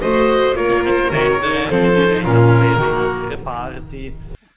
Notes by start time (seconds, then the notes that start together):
0.00 A3 F#4 C5 D#5
0.54 A#3 F4 A#4 C#5
0.84 C5
1.12 D#3 F#4 C#5
1.41 D#4
1.69 F3 C4 A4 C5
1.94 C#4
2.10 D#4
2.23 A#2 C#4 F4 A#4
2.76 D#3 A#3 F#4